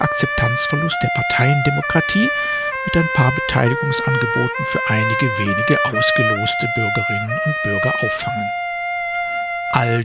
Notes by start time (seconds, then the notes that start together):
0.00 D5
0.90 F5
1.82 D5
2.71 C5
3.64 A#4
4.54 C5
5.45 D5
5.93 D#5
6.35 F5
7.27 D#5
8.19 F5